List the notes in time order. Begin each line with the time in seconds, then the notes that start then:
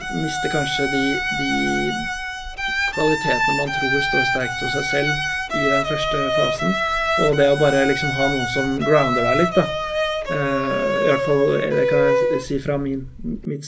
0.00 F#5
2.56 G5
2.93 A5
3.66 G5
4.39 F#5
5.49 E5
5.84 D#5
6.58 E5
7.33 F#5
8.80 E5
9.51 D#5
10.25 C#5
11.70 B4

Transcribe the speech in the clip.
mister kanskje de, de, kvalitetene man tror står sterkt hos seg selv i den første fasen. Og det å bare liksom ha noen som grounder deg litt, da. I hvert fall det kan jeg si fra min, mitt